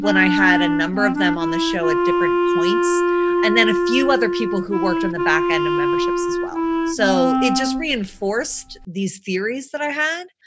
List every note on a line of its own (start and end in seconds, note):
0.00 0.90 D4
0.91 1.13 C4
1.13 1.35 D4
1.36 1.78 E4
1.78 4.68 F4
4.68 5.12 E4
5.14 6.49 F4
6.51 6.95 E4
6.95 7.85 C4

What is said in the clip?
when I had a number of them on the show at different points, and then a few other people who worked on the back end of memberships as well. So it just reinforced these theories that I had.